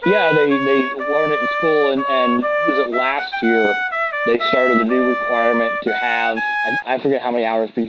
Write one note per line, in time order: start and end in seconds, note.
0.01 0.49 B4
0.49 0.98 C#5
0.98 1.96 D5
1.96 2.41 C#5
2.41 2.90 D5
2.92 3.16 E5
3.17 3.29 F#5
3.31 3.43 G5
3.43 3.91 F#5
3.91 4.12 E5
4.12 4.36 D5
4.39 4.87 E5
4.88 5.85 D5
5.85 6.34 F#5
6.35 6.82 G#5